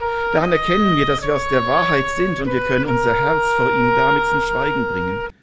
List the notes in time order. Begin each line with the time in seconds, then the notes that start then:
0.00 A#4
0.41 D#5
1.21 C#5
2.45 B4
2.86 A#4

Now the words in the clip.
Daran erkennen wir, dass wir aus der Wahrheit sind und wir können unser Herz vor ihm damit zum Schweigen bringen.